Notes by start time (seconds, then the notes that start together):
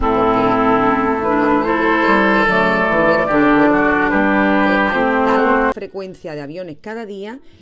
0.00 A2 C4 E4 A4
0.80 A3
1.23 D4 B4
1.63 E4 A4 C5
2.06 G3
2.47 F#3 A3 D5
2.88 E3
3.27 D3 D4 G4
3.72 F#4
4.09 G3 G4 B4
4.92 A3 C4 C5
5.35 F#4